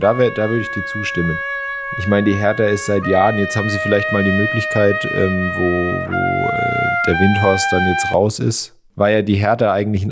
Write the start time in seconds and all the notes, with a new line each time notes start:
0.00 C#5
3.01 D#5
6.11 F5
7.12 G5